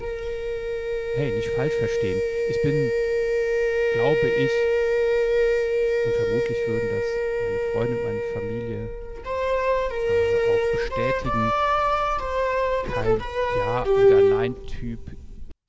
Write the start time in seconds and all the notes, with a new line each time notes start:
0.00 A#4
9.25 C5
9.90 A#4
10.89 C5
11.24 D5
12.19 C5
12.88 B4
13.03 A4
13.19 B4
13.84 G4